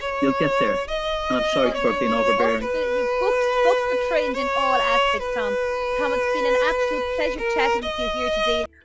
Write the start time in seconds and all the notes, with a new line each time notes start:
0.00 C#5
0.87 D#5
1.74 C#5
2.60 B4
4.34 C#5
5.19 B4
7.38 A#4
7.82 D#5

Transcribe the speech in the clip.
you'll get there. And I'm sorry for you, being overbearing. The, you've booked booked the trend in all aspects, Tom. Tom, it's been an absolute pleasure chatting with you here today.